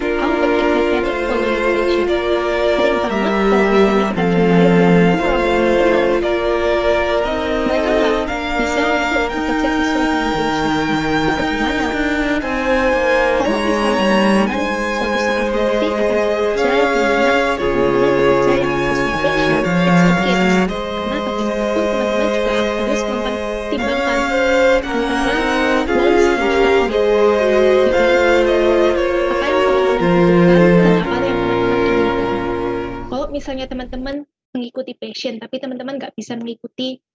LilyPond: <<
  \new Staff \with { instrumentName = "violin" } { \time 4/4 \tempo 4 = 58 ais'4 c''4 d''4 e''4 | f''2 d''4 dis''4 | f''4 g''2. | gis''4 ais''4 gis''4 dis''4 |
f''4 cis''4 gis''4 f''4 | dis''2. f''4 | fis''4 f''4 dis''4 f''8 dis''8 | cis''4 c''4 ais'2 | }
  \new Staff \with { instrumentName = "violin" } { \time 4/4 f'2 ais'2 | a'4 c''4 ais'4. a'8 | ais'1 | c''4 cis''4 c''2 |
cis''4 gis'4 cis''2 | c''2. cis''8 c''8 | ais'4 gis'8 ais'8 c''2~ | c''8 ais'4 a'8 f'2 | }
  \new Staff \with { instrumentName = "viola" } { \time 4/4 d'4 f'2 g'4 | c'4 f'2 dis'4 | d'4 dis'2.~ | dis'2. gis'4~ |
gis'4 f'4. fis'8 gis'4~ | gis'1 | cis'8 dis'8 f'8 g'8 gis'8 fis'8 f'4~ | f'8 fis'8 f'8. dis'16 cis'2 | }
  \new Staff \with { instrumentName = "cello" } { \time 4/4 ais4 a4 ais4 g4 | f4 a4 ais4 c'4 | ais4 dis'4 dis4 dis'8 d'8 | c'8 ais8 gis8 g8 gis2 |
cis'4 cis4. dis8 f8 fis8 | gis2. cis'4 | ais8 c'8 cis'4 gis4 a4 | ais4 f4 ais,2 | }
>>